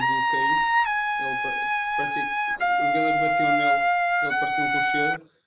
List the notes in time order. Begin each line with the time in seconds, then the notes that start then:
0.00 A#5
0.85 G#5
2.59 F5
4.30 F#5